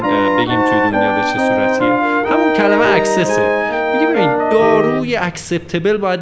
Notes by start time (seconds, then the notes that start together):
0.00 D4 F4 B4 A#5
0.46 D#4 F#4 C5 A5
0.91 B3 D4 D5 G5
1.35 C4 D#4 C5
1.77 D4 F4 F5
2.01 A#4
2.24 D#4 G5
2.69 A#5
2.83 G3
3.22 G#3 C5 G#5
3.67 A#3 A#4 G5
4.14 D4 F5
4.38 D#5
4.58 D#3 G4